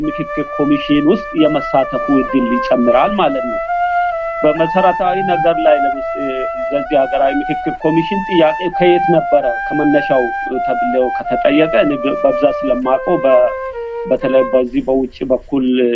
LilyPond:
\new Staff \with { instrumentName = "flute" } { \time 4/4 \tempo 4 = 131 d''2. e''4 | d''4 c''4 d''4 e''4 | f''4 e''4 a''4 g''4 | f''4 e''2 fis''4~ |
fis''4 a''2 g''4 | f''8 g''2~ g''8 f''4 | g''8 f''8 e''4 d''2 | c''2 ais'4 c''4 | }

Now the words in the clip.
ምክክር ኮሚሽን ውስጥ የመሳተፉ እድል ይጨምራል ማለት ነው። በመሰረታዊ ነገር ላይ ለዚህ ሀገራዊ ምክክር ኮሚሽን ጥያቄ ከየት ነበረ ከመነሻው ተብለው ከተጠየቀ በብዛት ስለማውቀው በተለይ በዚህ በውጭ በኩል